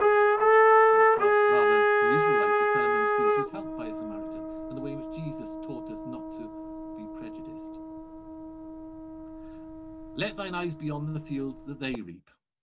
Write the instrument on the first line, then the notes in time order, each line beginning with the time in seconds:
trombone
0.00 G#4
0.40 A4
1.19 G#4
3.45 D#4